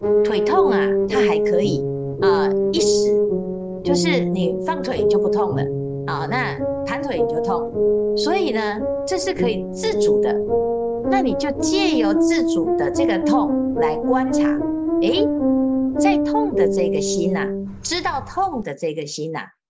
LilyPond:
\new Staff \with { instrumentName = "tuba" } { \time 4/4 \tempo 4 = 109 gis4 g4 gis4 cis4 | g4 gis4 fis4 f4 | fis4 gis4 cis2 | cis'4 ais4 gis2 |
cis'4 fis4 gis4 ais4 | c'8 cis'8 dis'4 e'4 f'8 e'8 | d'8 c'8 ais8 c'8 d'8 dis'8 e'8 d'8 | c'4 d'4 g2 | }